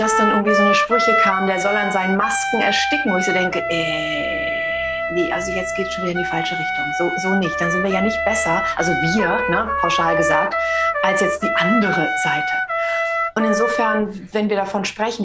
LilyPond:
\new Staff \with { instrumentName = "trumpet" } { \time 4/4 \tempo 4 = 137 a'4 d''4 e''4 fis''4~ | fis''4 g''2 fis''4 | e''1~ | e''2 fis''2~ |
fis''4 d''4 e''2 | fis''4 b'4 cis''4 d''4 | e''4 d''4 e''4 fis''4~ | fis''4 e''4. d''4. | }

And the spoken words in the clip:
dass dann irgendwie so eine Sprüche kam, der soll an seinen Masken ersticken, wo ich so denke, äh, nee, also jetzt geht schon wieder in die falsche Richtung. So, so nicht. Dann sind wir ja nicht besser, also wir, ne, pauschal gesagt, als jetzt die andere Seite. Und insofern, wenn wir davon sprechen,